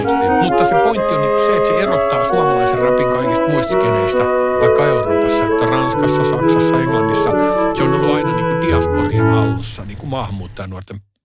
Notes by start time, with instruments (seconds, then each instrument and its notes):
0.00 tuba A#3, clarinet C#4, saxophone A#4, flute F#5
0.25 tuba C4, clarinet D#4
0.47 tuba C#4, clarinet F4, saxophone G#4, flute F5
0.68 clarinet G4, saxophone A#4
0.93 tuba G#3, clarinet G#4, saxophone C5, flute D#5
1.84 tuba C#4, saxophone C#5, flute E5
2.29 tuba A#3, clarinet F#4, flute F#5
2.74 tuba B3, saxophone B4, flute D#5
3.20 tuba C#4, clarinet E4, flute E5
3.66 tuba F#3, clarinet F#4, saxophone A#4
4.10 tuba B3, saxophone B4, flute D#5
4.58 tuba A3
5.03 tuba G#3, clarinet E4, flute E5
5.46 tuba A3, saxophone A4, flute C#5
5.93 tuba D3, clarinet F#4, flute B4
6.38 tuba E3, clarinet E4, saxophone G#4
6.84 tuba A3, saxophone A4, flute C#5
7.10 tuba G#3
7.28 tuba F#3, clarinet D4, flute D5
7.54 clarinet E4
7.73 tuba E3, clarinet F#4, flute C#5
8.00 tuba D3, flute B4
8.19 tuba E3, clarinet E4
8.66 tuba E2, saxophone G#4
8.88 clarinet D4
9.09 tuba A2, clarinet C#4, saxophone E4, flute A4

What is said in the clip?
justiin. mutta se pointti on niin kuin se, että se erottaa suomalaisen rapin kaikista muista skeneistä, vaikka Euroopassa, että Ranskassa, Saksassa, Englannissa, se on ollut aina niin kuin diasporian hallussa, niin kuin maahanmuuttajanuorten